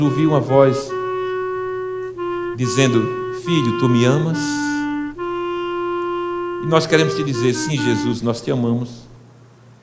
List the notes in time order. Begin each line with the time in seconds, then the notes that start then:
0.00 F#4
0.45 G#4
0.85 F#4
2.14 F4
2.60 F#4
3.42 F4
4.28 D4
5.15 F4
6.87 G4
7.30 F4
7.50 D#4
7.73 D4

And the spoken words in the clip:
ouvir uma voz dizendo: Filho, tu me amas? E nós queremos te dizer: Sim, Jesus, nós te amamos.